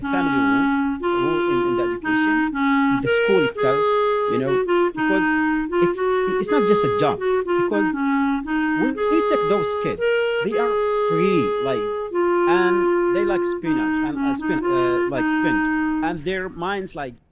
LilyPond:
\new Staff \with { instrumentName = "clarinet" } { \time 4/4 \tempo 4 = 119 cis'2 f'2 | dis'4 cis'4 ais'4 gis'4~ | gis'8. fis'8 f'8 dis'4. f'8 fis'16~ | fis'8. gis'4. fis'8 f'8 dis'8 cis'16~ |
cis'8. dis'4 gis'2 ais'16~ | ais'8. gis'2.~ gis'16 | f'2. dis'4 | cis'8 dis'8 f'4 dis'2 | }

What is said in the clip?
family rule, rule in, in the education, the school itself, you know, because if it's not just a job, because when you take those kids, they are free, like, and they like spinach and uh, spin, uh, like spinach and their minds like